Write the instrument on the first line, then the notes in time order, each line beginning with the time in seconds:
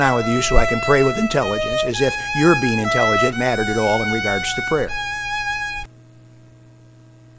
violin
0.00 E5
1.40 D#5
1.93 G#5
2.84 E5
3.31 F#5
4.89 G#5